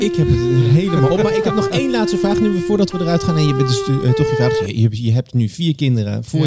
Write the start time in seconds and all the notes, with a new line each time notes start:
0.00 F4
0.86 G4
1.17 A4
1.47 G4
1.72 F4
2.91 G4
4.08 A4